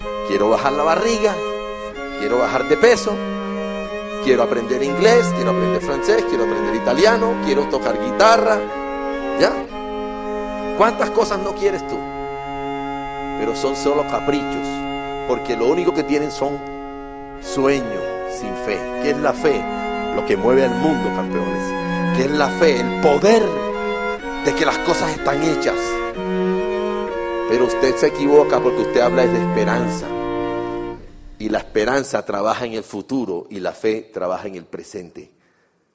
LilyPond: <<
  \new Staff \with { instrumentName = "violin" } { \time 4/4 \tempo 4 = 62 dis''2 f''4 dis''4~ | dis''4 f''8 dis''8 cis''2 | c''4 cis''4 dis''2 | f''1~ |
f''2 cis''4 dis''4 | f''4 fis''4 gis''4 fis''8 f''8 | dis''8 f''8 fis''4 f''4 dis''4 | cis''4 c''2 ais'4 | }
  \new Staff \with { instrumentName = "saxophone" } { \time 4/4 c''2 cis''2~ | cis''4 c''4 ais'2 | gis'4. g'8 gis'2~ | gis'1~ |
gis'2 fis'2 | gis'4 ais'4 b'4 ais'4 | b'4 ais'4 gis'8 cis''8 ais'4~ | ais'2 a'4 f'4 | }
  \new Staff \with { instrumentName = "viola" } { \time 4/4 gis'2. ais'4 | gis'4. fis'8 f'4 dis'4~ | dis'4 cis'4 c'2 | cis'1~ |
cis'2. b4~ | b4 cis'2. | gis'4 cis'8 dis'8 f'4 fis'4 | f'4 fis'4 f'8 dis'8 d'4 | }
  \new Staff \with { instrumentName = "cello" } { \time 4/4 gis2 cis'4 g4 | gis4 f4 ais8 gis8 g4 | gis4 ais4 gis2 | cis1~ |
cis2 ais4 b4 | gis4 fis4. f8 fis4 | gis4 ais8 c'8 cis'8 ais8 fis8 gis8 | ais4 dis4 f4 ais,4 | }
>>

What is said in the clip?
Quiero bajar la barriga, quiero bajar de peso, Quiero aprender inglés, quiero aprender francés, quiero aprender italiano, quiero tocar guitarra. ¿Ya? ¿Cuántas cosas no quieres tú? Pero son solo caprichos, porque lo único que tienen son sueños sin fe. ¿Qué es la fe? Lo que mueve al mundo, campeones. ¿Qué es la fe? El poder de que las cosas están hechas. Pero usted se equivoca porque usted habla de esperanza. Y la esperanza trabaja en el futuro y la fe trabaja en el presente.